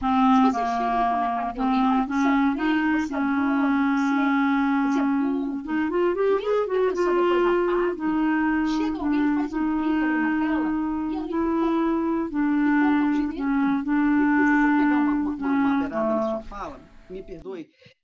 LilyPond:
\new Staff \with { instrumentName = "clarinet" } { \time 4/4 \tempo 4 = 117 c'4 ais2 c'4 | cis'4 dis'4 cis'2~ | cis'2. dis'8 f'8 | g'8 gis'8 fis'8 f'2 dis'8~ |
dis'4. d'4 dis'4.~ | dis'2 e'2 | d'2 cis'4 d'4~ | d'2 cis'4 a4 | }